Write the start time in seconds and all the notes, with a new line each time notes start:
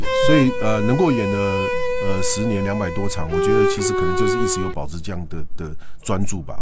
0.04 C5
0.44 B4
3.30 G4
3.79 F#4